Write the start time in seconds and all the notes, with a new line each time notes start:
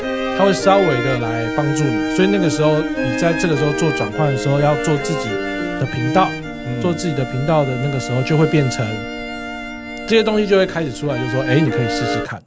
0.00 C4 G4 C5 D#5
0.58 D4 F4 A#4 F5
1.17 D#4 G5
2.36 D4
2.93 C4 C5 G#5
3.51 A#3 G4 G5
4.11 G#3 C5 F5
4.66 A#3 D4 A#4
4.97 G#3 C4
5.27 G3 D4
5.58 F3
5.83 D#3 D#4 G5
6.42 A#3 D4 F5
11.09 D#4 G5
11.68 A#3 D4 F5
11.98 G#4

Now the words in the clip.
它会稍微的来帮助你，所以那个时候你在这个时候做转换的时候，要做自己的频道，做自己的频道的那个时候，就会变成这些东西就会开始出来，就说，哎，你可以试试看。